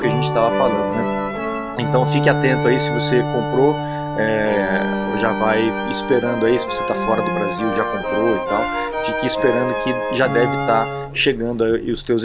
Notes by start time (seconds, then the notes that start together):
0.00 D3 D4 F#4 D5
0.45 G3 B4
0.69 F#3
0.92 G3 E5
1.34 A3 C#4 A4
1.78 D3 D4 F#5
4.44 G3 A#4 G5
6.22 C4 D#4 C5
6.47 A#3
6.66 G#3 F4 G#5
6.90 G3
7.13 F3
7.57 A#3 D5 G5
8.01 C4 D#4 C5
8.46 D4 F4 F5
8.71 A#4
8.91 D#4 G5
9.32 G#3 C5 G#5
10.21 C#3 C#4 G#4 F5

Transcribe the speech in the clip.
que a gente estava falando, né? Então fique atento aí se você comprou, é, já vai esperando aí, se você está fora do Brasil, já comprou e tal, fique esperando que já deve estar tá chegando aí os teus